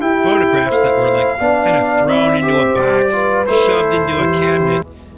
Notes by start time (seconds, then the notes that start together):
0.00 E4 G4 G5
0.66 A3 C5 F5
1.38 B3 D4 D5
2.06 C4 E4 E5
2.42 G4 C5
2.75 G3 D5
3.11 F4 B4
3.46 A3 E4 C5
3.79 A4
4.16 E3 G4